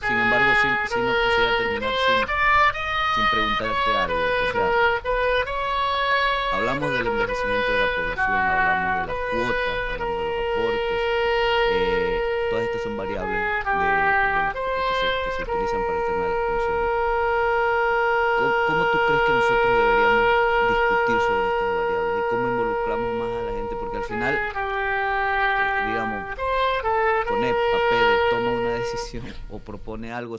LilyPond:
\new Staff \with { instrumentName = "oboe" } { \time 4/4 \tempo 4 = 66 gis'4 ais'4 c''8 d''8 dis''4 | cis''8 b'8 ais'8 b'8 cis''4. b'16 ais'16 | b'4 fis'4 b'4 ais'4~ | ais'2~ ais'8 gis'8 g'4 |
c''4 ais'2.~ | ais'1~ | ais'2~ ais'8 gis'8 g'4~ | g'4 c''8 a'8 ais'2 | }